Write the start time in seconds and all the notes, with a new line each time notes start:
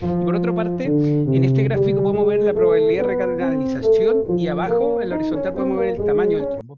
0.01 F3
0.84 D3
1.26 C3
1.74 G3
2.12 G#3
2.54 A3
2.98 B3
3.39 C4
3.82 A3
4.27 F3
4.66 A#3
5.11 D#4
5.33 C#4
5.56 C4
5.76 A#3
5.98 G#3
6.38 C#4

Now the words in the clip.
Y por otra parte, en este gráfico podemos ver la probabilidad de recanalización y abajo, en la horizontal, podemos ver el tamaño del trombo.